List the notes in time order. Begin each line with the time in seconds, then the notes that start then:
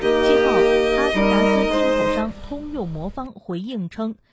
0.00 D#3 A#3 G4 D#5
1.13 G3 D#4 A#4
1.67 G#3 C5